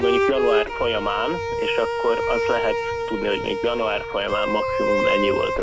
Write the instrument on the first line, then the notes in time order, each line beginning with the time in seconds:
violin
0.00 G4
0.34 G#4
0.68 A#4
4.27 C5